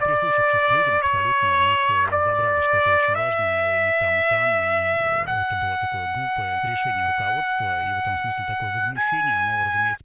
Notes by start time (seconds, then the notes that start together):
0.00 D5
1.01 C#5
2.11 D5
3.14 E5
5.26 F#5
8.95 G#5